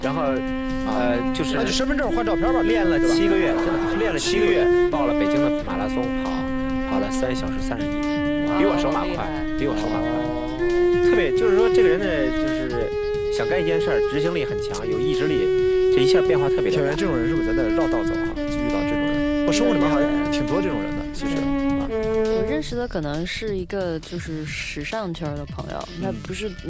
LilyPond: \new Staff \with { instrumentName = "viola" } { \time 4/4 \tempo 4 = 85 c'2. e'4~ | e'2 f'4 d'4 | c'2. d'4~ | d'4 dis'2 f'4 |
fis'4 dis'4 gis'2~ | gis'4 fis'2. | e'2 d'2~ | d'2 cis'4 a4 | }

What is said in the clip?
然后呃，就是那就身份证换照片吧。练了七个月，真的练了七个月，报了北京的马拉松，跑跑了三小时三十一，比我手马快，比我手马快。特别就是说，这个人的，就是想干一件事儿，执行力很强，有意志力，这一下变化特别大。田园这种人是不是咱得绕道走哈？遇到这种人，我生活里面好像挺多这种人的。其实啊，我认识的可能是一个就是时尚圈的朋友，那不是